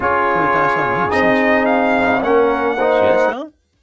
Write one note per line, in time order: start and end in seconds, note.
0.00 1.11 C#4
0.00 1.10 F4
0.00 2.22 G#4
0.00 1.10 C#5
1.10 2.23 C4
1.10 2.21 D#4
1.10 1.65 D#5
1.65 2.21 F5
2.22 3.33 A#3
2.22 2.78 C#4
2.22 2.77 A#4
2.22 3.33 F#5
2.77 3.33 D#4
2.77 3.33 C5